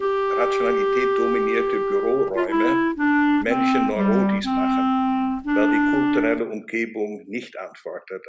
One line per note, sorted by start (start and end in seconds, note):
0.00 2.33 G4
2.34 2.46 F4
2.47 2.95 E4
2.95 3.44 D4
3.45 3.93 C4
3.93 4.42 G3
4.43 5.41 C4
5.44 6.39 D4